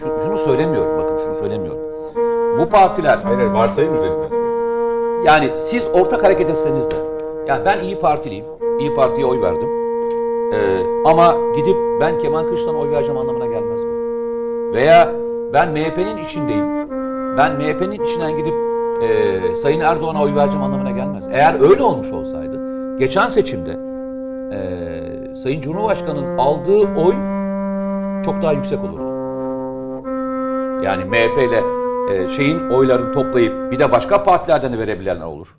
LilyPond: \new Staff \with { instrumentName = "bassoon" } { \time 4/4 \tempo 4 = 56 dis2 ais8 gis8 g8 dis8 | ais4 dis2. | ais1~ | ais2~ ais8. dis'8 d'8 c'16~ |
c'8. ais2 g4 c'16~ | c'1 | f4 g2 c4 | c'4 b4 c'2 | }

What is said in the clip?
Şunu söylemiyorum bakın şunu söylemiyorum. Bu partiler... Hayır hayır varsayım üzerinden söylüyorum. Yani siz ortak hareket etseniz de. Ya ben iyi Partiliyim. İyi Parti'ye oy verdim. Ee, ama gidip ben Kemal Kılıçdaroğlu'na oy vereceğim anlamına gelmez bu. Veya ben MHP'nin içindeyim. Ben MHP'nin içinden gidip e, Sayın Erdoğan'a oy vereceğim anlamına gelmez. Eğer öyle olmuş olsaydı geçen seçimde e, Sayın Cumhurbaşkanı'nın aldığı oy çok daha yüksek olurdu. Yani MHP ile e, şeyin oylarını toplayıp bir de başka partilerden de verebilenler olur.